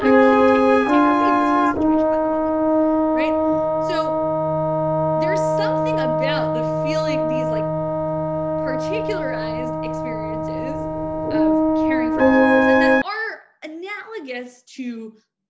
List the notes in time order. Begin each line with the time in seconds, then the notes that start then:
0.00 C4 G#4 C5 G#5
0.86 D4 F4 A#4
1.74 D#4 G5
3.49 D#3
11.30 D#4
12.16 C4 C5 G#5